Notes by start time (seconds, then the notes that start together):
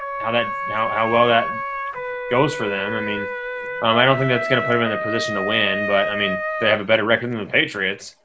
0.00 C#5
1.94 B4
3.88 E5
4.84 D#5